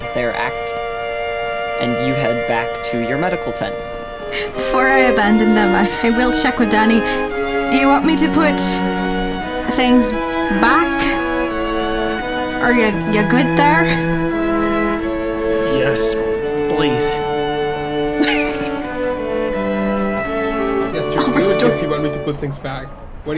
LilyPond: <<
  \new Staff \with { instrumentName = "violin" } { \time 4/4 \tempo 4 = 86 f''1~ | f''2~ f''8 dis''4 f''8~ | f''8 fis''4 gis''4 f''4 fis''8~ | fis''2~ fis''8 gis''4.~ |
gis''8 fis''2 gis''4.~ | gis''8 e''4 cis''2 fis''8~ | fis''1 | e''2 d''2 | }
  \new Staff \with { instrumentName = "violin" } { \time 4/4 d''1~ | d''2~ d''8 c''4 ais'8~ | ais'4. gis'2 ais'8~ | ais'4. b'2 cis''8~ |
cis''4. b'2~ b'8~ | b'4. a'2~ a'8~ | a'2. b'4~ | b'4 a'8 g'8 fis'2 | }
  \new Staff \with { instrumentName = "viola" } { \time 4/4 ais'1~ | ais'2 gis'8 g'4 f'8~ | f'8 dis'2 cis'4.~ | cis'4. dis'4 e'4.~ |
e'4. dis'4 e'4.~ | e'2.~ e'8 d'8~ | d'1~ | d'4 cis'4 a2 | }
  \new Staff \with { instrumentName = "cello" } { \time 4/4 ais1~ | ais2~ ais8 c'4 d'8~ | d'8 dis'4 c'4 cis'4 fis8~ | fis4. b4 e'8 dis'8 cis'8 |
b8 a4 b4 e4.~ | e8 gis4 a2 d8~ | d2 d'8 cis'8 b8 a8 | g4 a4 d2 | }
>>